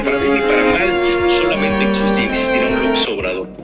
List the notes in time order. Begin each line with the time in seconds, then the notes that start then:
0.00 C#4 G#4 F5
0.41 C4 D#4
0.78 A#3 F4 C#5
1.52 G3 A#3 G5
2.27 A3 C4 C5
2.68 A#4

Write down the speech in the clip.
Para bien ni para mal, solamente existe y existirá un López Obrador.